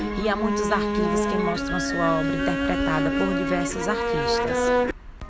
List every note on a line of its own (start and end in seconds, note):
0.00 1.55 G#3
1.55 3.70 C#4
3.72 4.48 A#3
4.48 4.87 B3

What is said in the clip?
e há muitos arquivos que mostram sua obra interpretada por diversos artistas.